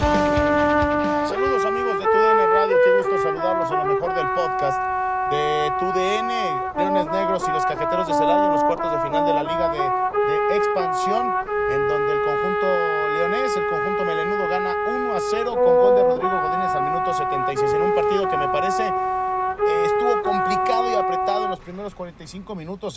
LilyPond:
\new Staff \with { instrumentName = "trombone" } { \time 4/4 \tempo 4 = 89 d'2 g'4 a'4 | b'8 g'8 e'8 fis'16 g'16 fis'2~ | fis'2 d'8 e'8 fis'8 e'8 | d'4 e'8 d'8 e'8 fis'8 gis'4 |
fis'4 gis'2.~ | gis'2. b4 | fis'2 gis'4 fis'4~ | fis'4 gis'4 fis'2 | }